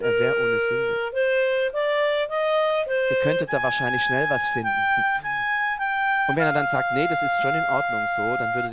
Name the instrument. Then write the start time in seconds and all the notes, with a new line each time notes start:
clarinet
0.00 A#4
1.13 C5
1.72 D5
2.28 D#5
2.86 C5
3.47 G#5
4.63 G5
5.22 G#5
5.78 G5
6.38 F5